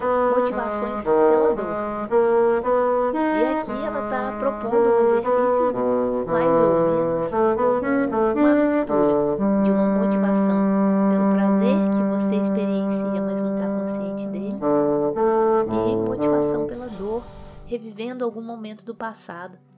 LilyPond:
\new Staff \with { instrumentName = "bassoon" } { \time 4/4 \tempo 4 = 115 b4 gis4 dis4 gis4 | ais4 b4 dis'4 gis4~ | gis4 ais4 b4 b,4 | e2 a8 b8 cis'8 a8 |
d'4 d4 g2~ | g1~ | g1 | d4 a4 a,4 d4 | }